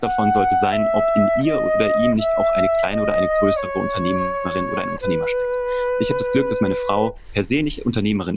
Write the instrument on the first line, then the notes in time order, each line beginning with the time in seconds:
flute
0.00 F#5
0.70 E5
1.43 D#5
2.17 E5
2.89 D#5
3.56 C#5
5.00 B4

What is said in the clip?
davon sollte sein, ob in ihr oder ihm nicht auch eine kleine oder eine größere Unternehmerin oder ein Unternehmer steckt. Ich habe das Glück, dass meine Frau per se nicht Unternehmerin